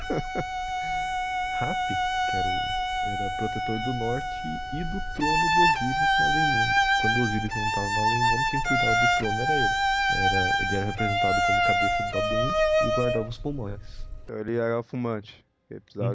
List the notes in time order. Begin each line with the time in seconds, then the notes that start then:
0.00 F#5
5.21 A5
5.75 G5
7.50 A5
8.64 F5
9.23 G5
10.97 F5
12.12 D#5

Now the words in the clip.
Rap, que era o era protetor do norte e do trono de Osíris no além mundo. Quando Osíris não estava no além mundo, quem cuidava do trono era ele. Era, ele era representado como cabeça de babuíno e guardava os pulmões. Então ele era fumante, ele precisava uhum.